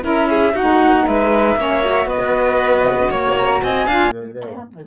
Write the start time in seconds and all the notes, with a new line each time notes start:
0.00 C#4 E4 A#4 E5
0.29 G#4
0.53 D#4 F#4 F#5
1.06 G#3 B4 E5
1.55 A#3 C#4 C#5
1.82 F#4
2.05 B3 B4 D#5
3.10 A#3 C#5
3.37 A#5
3.63 C4 D#5 G#5
3.86 D4 F4 F5